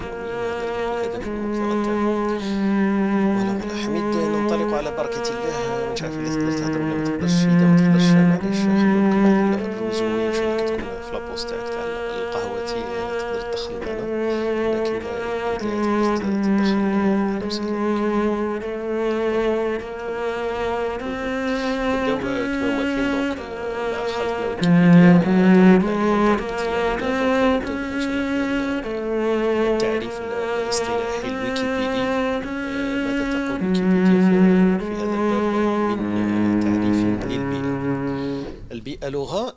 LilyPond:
\new Staff \with { instrumentName = "cello" } { \time 4/4 \tempo 4 = 50 ais4 gis4 g4 gis4 | ais4 dis4 f4 g4 | a4 ais2~ ais8 a8~ | a8 ais8 gis8 g4 gis4 a8~ |
a8 ais4 c'4 cis'4 ais8~ | ais8 f8 fis8 gis8 ais8 c'8 cis'4 | a4 ais4 c'4 cis'4 | fis4 gis4 gis,4 cis4 | }